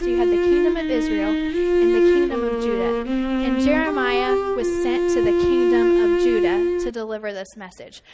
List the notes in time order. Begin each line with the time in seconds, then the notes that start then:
0.00 F4
0.76 D#4
1.53 F4
2.30 A#3
3.06 C4
3.84 G4
4.59 F4